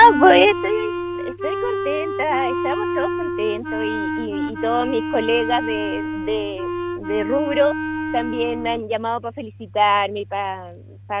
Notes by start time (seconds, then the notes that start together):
0.01 D4
0.46 F4
1.38 G4
2.27 F4
3.61 D#4
4.28 D4
4.52 D#4
6.54 F4
7.00 D#4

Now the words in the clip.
pues estoy, estoy contenta, estamos todos contentos y, y, todos mis colegas de, de, rubro también me han llamado para felicitarme, para,